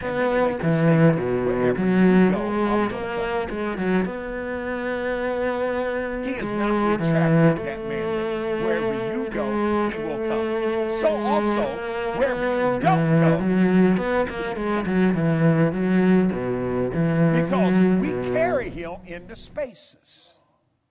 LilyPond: \new Staff \with { instrumentName = "cello" } { \time 4/4 \tempo 4 = 103 b4 e4 b,4 fis4 | gis4 ais4 gis8 fis8 b4~ | b2. gis4 | e4 a2. |
gis4 a2 gis4 | ais4 b4 e4 fis4 | b8 ais8 gis8 fis8 e4 fis4 | b,4 e4 fis4 b,4 | }